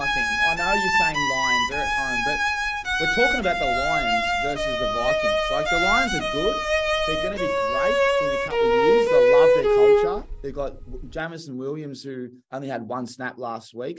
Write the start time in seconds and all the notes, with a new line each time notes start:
0.00 G#5
0.56 A5
1.14 B5
1.71 G#5
2.84 F#5
3.43 F5
4.55 D#5
5.65 F5
6.07 F#5
6.20 D#5
7.36 C#5
8.50 A#4
9.06 B4
9.62 G#4